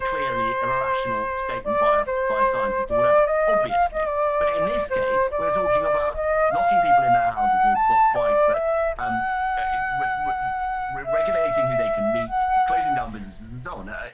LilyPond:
\new Staff \with { instrumentName = "flute" } { \time 4/4 \tempo 4 = 147 c''1 | d''4 c''2 d''4 | dis''4 f''8 dis''8 d''2 | c''4 d''2 dis''4 |
f''2 fis''4 a''4 | d''4 e''4 fis''2~ | fis''2. e''4~ | e''2 fis''2 | }